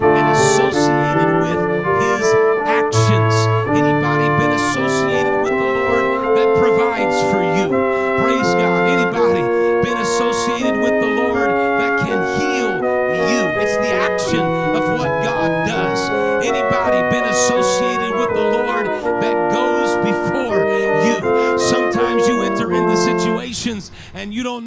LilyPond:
<<
  \new Staff \with { instrumentName = "trumpet" } { \time 4/4 \tempo 4 = 82 d''4 a'4 d''2 | cis''4 d''2~ d''8 e''8~ | e''8 f''2 e''4 f''8~ | f''8 cis''2 dis''4 f''8~ |
f''8 fis''4 dis''2 fis''8~ | fis''8 gis''4 fis''4 e''8 dis''4 | cis''4 b'4 ais'2 | dis''4 f''8 dis''8 cis''4 c''4 | }
  \new Staff \with { instrumentName = "horn" } { \time 4/4 f'8 g'8 f'8 g'8 a'8 ais'8 a'4~ | a'2~ a'8 g'4.~ | g'8 a'4 g'2 a'8~ | a'8 f'4 ais'4 gis'4.~ |
gis'8 fis'2 b'4.~ | b'4. ais'8 c''8 cis''8 dis''8 b'8~ | b'8 ais'4 gis'16 fis'16 f'2 | ais'4 f'4. e'8 f'4 | }
  \new Staff \with { instrumentName = "trombone" } { \time 4/4 a4 d'4. f'8 e'8 d'8 | e'4 d'8 f'4 e'8 d'8 c'8~ | c'4. d'4 c'4.~ | c'8 ais4 f'4 dis'4 cis'8~ |
cis'4. b8 cis'8 gis'4 fis'8~ | fis'8 e'8 dis'8 cis'4 fis'4.~ | fis'8. e'16 dis'8 f'16 dis'16 d'2 | dis'8 d'8 c'4 ais8 g8 a4 | }
  \new Staff \with { instrumentName = "tuba" } { \time 4/4 d8 cis8 d8 e8 f8 g8 a4 | a,4 d4 d'8 c'8 b8 c'8 | ais8 a4 b4 c'4 f8~ | f8 ais2 c'4 cis'8~ |
cis'8 ais4 b8 ais8 gis8 fis8 e8 | dis8 cis8 e8 fis8 gis8 ais8 b4 | fis4 gis4 ais2 | g4 a4 ais4 f4 | }
>>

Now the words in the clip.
and associated with his actions. Anybody been associated with the Lord that provides for you? Praise God. Anybody been associated with the Lord that can heal you? It's the action of what God does. Anybody been associated with the Lord that goes before you? Sometimes you enter into situations and you don't